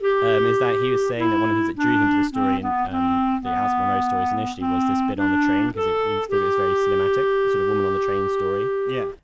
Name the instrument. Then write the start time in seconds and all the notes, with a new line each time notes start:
clarinet
0.00 G4
1.17 E4
1.74 D4
2.31 C4
2.60 B3
2.89 C4
3.41 B3
4.58 C4
5.15 D4
5.73 A4
6.28 G4